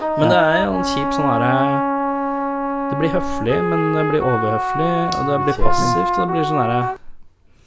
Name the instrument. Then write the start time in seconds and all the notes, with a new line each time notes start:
trombone
0.00 D#4
0.69 C#4
3.48 G#4
4.19 F#4
5.60 F4
6.28 F#4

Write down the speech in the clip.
Men Ja. det er jo en kjip sånn herre Det blir høflig, men det blir overhøflig, og det blir passivt, og det blir sånn herre